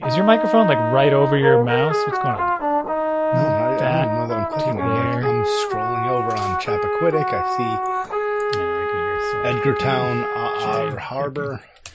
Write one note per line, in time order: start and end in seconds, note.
0.02 1.40 D#4
1.40 1.64 A#3
1.68 1.90 A#4
1.90 2.11 G#4
2.11 2.35 F#4
2.38 2.60 F4
2.60 2.84 D4
2.87 4.29 D#4
4.29 4.51 E4
4.51 4.75 D#4
4.77 5.22 C#4
5.22 5.69 G#4
5.70 6.65 F#4
6.66 7.12 G#4
7.12 8.07 F#4
8.11 10.94 G#4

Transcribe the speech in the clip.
Is your microphone like right over your mouse? What's going on? No, I'm not, I don't even know that I'm clicking. I'm there. like I'm scrolling over on Chappaquiddick. I see I know I can hear it so. Edgartown, uh, uh, Harbor.